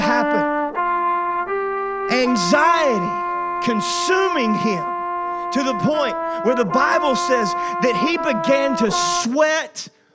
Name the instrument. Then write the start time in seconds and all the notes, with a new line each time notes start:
trombone
0.00 D4
0.75 F4
1.46 G4
2.25 F4
5.92 E4
6.69 F4
8.14 E4
8.90 F4